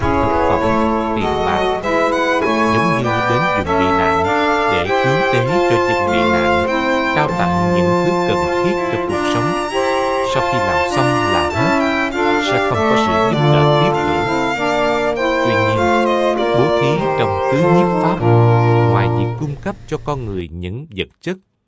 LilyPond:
<<
  \new Staff \with { instrumentName = "violin" } { \time 4/4 \tempo 4 = 99 cis''2 dis''4 e''8 fis''8 | gis''4 g''4 e''4 f''4 | g''4 a''4 f''4 g''4 | a''2. ais''4~ |
ais''4 a''4 ais''4 a''8 g''8 | f''4 e''4 d''4 f''4~ | f''4 g''4 f''8 dis''8 d''4 | c''2 ais'2 | }
  \new Staff \with { instrumentName = "saxophone" } { \time 4/4 gis'4 a'2 b'4 | cis''4 d''4 e''4 d''4 | c''1~ | c''2. d''4 |
c''2 d''4 e''4 | a'8 d''4 cis''8 a'2 | d''4 c''2 ais'4~ | ais'4 a'4 f'2 | }
  \new Staff \with { instrumentName = "saxophone" } { \time 4/4 e'2 fis'4 e'4~ | e'4 b'4 a'2 | g'4 f'2 e'4 | f'1 |
g'4 f'2 e'4 | f'8 g'8 a'4 f'4. e'8 | d'4 e'4 f'2 | g'4 f'8 dis'8 d'2 | }
  \new Staff \with { instrumentName = "double bass" } { \time 4/4 cis'8 b8 a4 gis8 fis8 gis4 | a4 b4 cis'4 d'4 | e'4 f'4 a4 c'4 | f2 f'8 e'8 d'4 |
e'4 f'4 d'4 cis'4 | d'4 a4 d4 d'8 c'8 | ais2 a4 ais4 | dis4 f4 ais,2 | }
>>